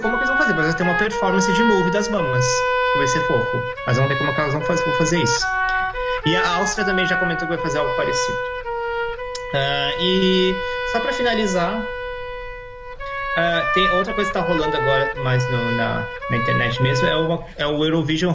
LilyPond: \new Staff \with { instrumentName = "oboe" } { \time 4/4 \tempo 4 = 111 fis'4. gis'8 ais'2 | b'2. cis''4~ | cis''8 b'4 ais'8 fis'4 b'8 a'8 | gis'8 fis'4. b'2 |
ais'4 b'2.~ | b'1 | cis''4 d''4 cis''8 b'8 a'4 | b'2 cis''4 b'4 | }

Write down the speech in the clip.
como eles vão fazer, mas vai ter uma performance de move das mamas, que vai ser fofo. Mas vamos ver como elas vão fazer, vão fazer isso. E a Áustria também já comentou que vai fazer algo parecido. Uh, e só para finalizar, uh, tem outra coisa que está rolando agora mais no, na, na internet mesmo, é, uma, é o Eurovision